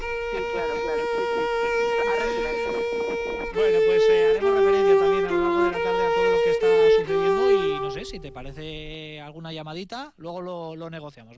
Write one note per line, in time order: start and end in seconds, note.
0.00 3.53 A#4
3.54 4.40 A4
4.40 5.29 G4
5.29 5.73 F4
5.73 6.60 A#4
6.60 7.04 A4
7.07 7.95 G4